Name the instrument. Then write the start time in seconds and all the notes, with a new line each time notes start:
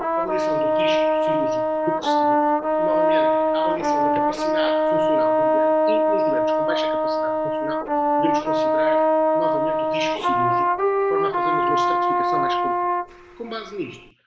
trombone
0.00 E4
0.27 D#4
2.04 D4
2.62 D#4
3.79 D4
4.36 D#4
7.86 D4
8.44 D#4
10.23 F4
10.78 G4
11.32 F4